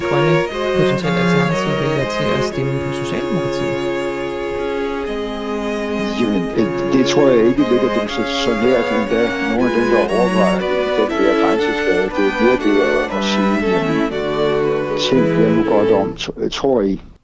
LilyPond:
<<
  \new Staff \with { instrumentName = "violin" } { \time 4/4 \tempo 4 = 119 cis''4 dis''4 f''4 dis''4~ | dis''4 cis''2.~ | cis''2 dis''2~ | dis''4 cis''2 dis''4 |
f''2 fis''4 gis''4 | ais''4 d''4 e''4 fis''4 | g''4 fis''4 e''2 | d''4 b'2 a'4 | }
  \new Staff \with { instrumentName = "violin" } { \time 4/4 ais'4 c''4 cis''2 | c''4 gis'2.~ | gis'1~ | gis'2. c''4 |
cis''2. b'4 | cis''4 b'4 a'2 | b'4 fis'4 b'4 a'8 e'8 | fis'2 e'2 | }
  \new Staff \with { instrumentName = "viola" } { \time 4/4 f'4 fis'4 gis'4 ais'4 | gis'8 fis'8 f'2.~ | f'2 c'2~ | c'4 f'2 gis'4~ |
gis'2 cis'4 f'4 | fis'2 e'4 d'4~ | d'2. cis'4 | a4. gis16 fis16 gis4 cis'4 | }
  \new Staff \with { instrumentName = "cello" } { \time 4/4 ais4 gis8 fis8 f4 fis8 dis8 | gis4 cis2.~ | cis4 cis'4 gis2~ | gis4 cis2 gis4 |
cis'4 b4 ais4 gis4 | fis4 b4 cis'4 d'4 | b4 a4 g4 a4 | d2 e4 a,4 | }
>>